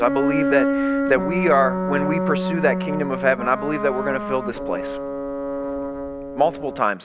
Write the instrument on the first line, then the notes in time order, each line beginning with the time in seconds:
bassoon
0.00 C#4
1.15 F#3
3.37 G#3
4.53 C#3